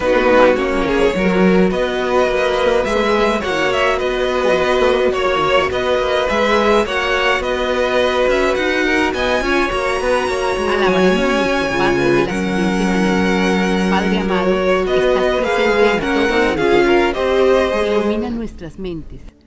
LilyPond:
<<
  \new Staff \with { instrumentName = "violin" } { \time 4/4 \tempo 4 = 105 b'4 cis''2 dis''4~ | dis''4 e''4 fis''8 e''8 dis''4~ | dis''4 cis''4 dis''4 e''4 | fis''4 dis''4. e''8 fis''4 |
gis''4 ais''2 gis''4~ | gis''4. fis''2~ fis''8~ | fis''4 cis''4 dis''4 f''4 | fis''4 f''4 dis''2 | }
  \new Staff \with { instrumentName = "violin" } { \time 4/4 fis'4. gis'8 ais'4 b'4~ | b'2 cis''4 b'4~ | b'4 cis''4 b'2 | cis''4 b'2~ b'8 ais'8 |
dis''8 cis''4 b'8 cis''2~ | cis''4 b'8 ais'2~ ais'8~ | ais'2 b'2 | ais'4 gis'8 ais'8 c''2 | }
  \new Staff \with { instrumentName = "viola" } { \time 4/4 dis'4 cis'4 fis'2~ | fis'4 gis'4 fis'2~ | fis'2. gis'4 | fis'1~ |
fis'8 f'8 fis'2.~ | fis'8 f'4 cis'2~ cis'8~ | cis'4 fis'2 gis'4 | cis'8 dis'8 f'4 g'4 gis'4 | }
  \new Staff \with { instrumentName = "cello" } { \time 4/4 b4 ais4 fis4 b4 | ais4 gis4 ais4 b4~ | b4 ais4 b8 ais8 gis4 | ais4 b4. cis'8 dis'4 |
b8 cis'8 ais8 b8 ais8 gis8 fis8 cis'8~ | cis'8 cis4 fis2~ fis8~ | fis2 b4 ais8 gis8 | ais8 c'8 cis'4 c'4 gis4 | }
>>